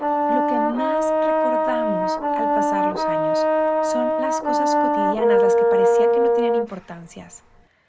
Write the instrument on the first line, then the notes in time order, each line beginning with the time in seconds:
trombone
0.00 D4
0.75 D#4
2.21 D4
2.96 D#4
4.43 D4
5.19 A#3